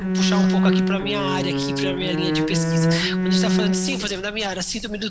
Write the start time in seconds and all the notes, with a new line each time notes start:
0.00 F#3
1.01 C#3
2.00 D#3
2.50 E3
3.00 F#3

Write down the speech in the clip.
puxar um pouco aqui para minha área aqui para minha linha de pesquisa. Quando a gente está falando de sim, por exemplo, da minha área, síndrome do